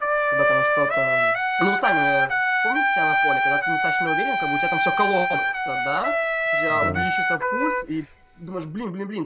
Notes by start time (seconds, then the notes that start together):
0.00 D5
0.90 E5
1.35 F#5
1.83 G5
2.29 F#5
2.74 G5
3.61 F#5
4.06 G5
5.54 F#5
6.02 E5
6.94 F#5
7.40 B4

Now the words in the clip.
когда там что-то, ну, сами вспомните себя на поле, когда ты недостаточно уверен, как бы у тебя там все колотится, да, у тебя да. увеличится пульс, и думаешь, блин, блин, блин.